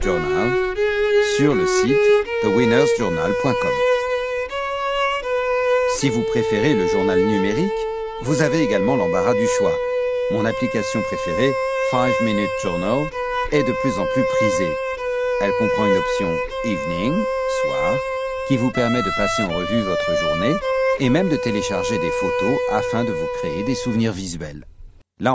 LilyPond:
\new Staff \with { instrumentName = "violin" } { \time 4/4 \tempo 4 = 80 fis'4 gis'4 fis'8 gis'8 ais'4 | b'2 cis''4 b'4 | a'2. b'4~ | b'2 c''2~ |
c''4. b'8 c''2 | b'2 c''2~ | c''4 e''4 d''4. c''8 | b'1 | }